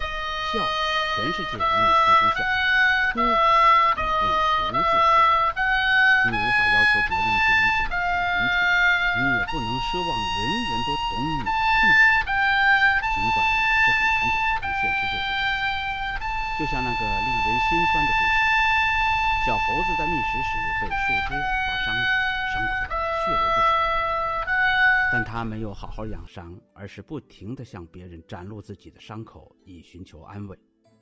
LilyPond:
\new Staff \with { instrumentName = "oboe" } { \time 4/4 \tempo 4 = 76 dis''2 e''4 fis''4 | e''4 dis''4 e''4 fis''4 | gis''4 a''4 f''2 | ais''2~ ais''8 a''4 g''8~ |
g''8 a''2 g''4.~ | g''8 a''2.~ a''8~ | a''2~ a''8 g''8 fis''4~ | fis''4 e''2 fis''4 | }